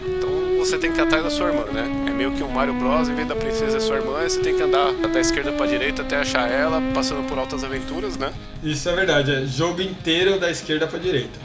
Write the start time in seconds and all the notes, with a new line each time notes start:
0.00 F#4
0.81 E4
1.22 D4
1.67 C#4
2.48 B3
3.31 A3
4.16 F#4
4.97 E4
5.42 D4
5.83 C4